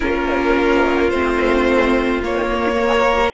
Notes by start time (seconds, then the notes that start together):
0.00 A#3 C#4 F4 A#4
1.09 A3 C4 C5
2.23 A#3 C#5
2.80 A#4